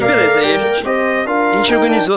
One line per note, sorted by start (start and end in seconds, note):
0.00 0.19 A#3
0.00 0.82 A#4
0.00 0.82 D5
0.00 0.42 F5
0.19 0.40 A3
0.42 0.60 G3
0.42 0.84 G5
0.60 0.81 A#3
0.84 1.25 C4
0.84 1.26 G4
0.84 1.26 C5
0.84 1.27 D#5
1.25 1.67 D4
1.25 1.68 F4
1.25 2.08 A#4
1.25 1.68 F5
1.67 2.08 D#4
1.67 1.87 D#4
1.67 2.08 G5
1.87 2.08 D4